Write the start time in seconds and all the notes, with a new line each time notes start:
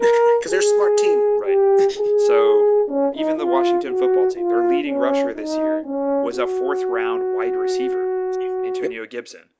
0.00 A#4
0.48 G#4
1.43 G4
1.95 G#4
2.87 C#4
3.15 D#4
3.37 F4
3.86 F#4
4.35 F4
4.84 C#4
5.35 D#4
5.82 C#4
6.30 F#4